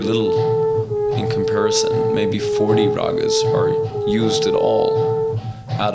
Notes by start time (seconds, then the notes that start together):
0.00 A4
0.87 G#4
1.19 A4
2.36 G#4
2.99 A4
3.91 G#4
4.18 A4